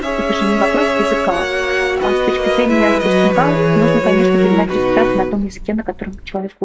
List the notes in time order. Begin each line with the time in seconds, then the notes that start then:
0.00 C#4 G#4 C#5 E5
1.30 A#3 F#4 F#5
1.99 B3 B4 D#5
2.35 A#3
2.68 G#3 E4 E5
2.99 F#3 F#4 D#5
3.33 E3 G#4 C#5
4.01 F#3 F#4
4.36 A#4
4.50 E4
4.68 B2 D#4 F#4 B4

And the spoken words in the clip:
Это же не вопрос языка. А с точки зрения выпускника нужно, конечно, принимать результаты на том языке, на котором человеку